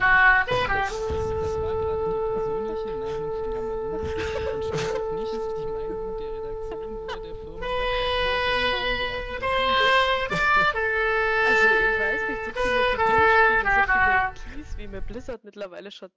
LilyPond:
\new Staff \with { instrumentName = "oboe" } { \time 4/4 \tempo 4 = 134 fis'4 b'8 g'8 a'2~ | a'1~ | a'1~ | a'1~ |
a'4 b'2.~ | b'4 c''2 d''4 | a'1 | b'4 a'4. g'8 fis'4 | }